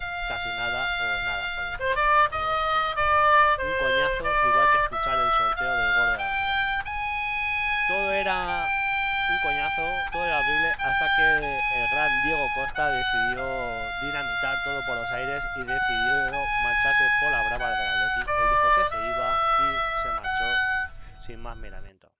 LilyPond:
\new Staff \with { instrumentName = "oboe" } { \time 4/4 \tempo 4 = 92 f''2~ f''8. c''16 d''8 dis''8~ | dis''8 d''4 c''4 d''4 e''8~ | e''8 f''4 g''4 gis''4.~ | gis''4 g''2~ g''8 gis''8~ |
gis''8 g''4 gis''2 fis''8~ | fis''8 f''2.~ f''8 | fis''4 gis''2 fis''4 | d''4 e''2 fis''4 | }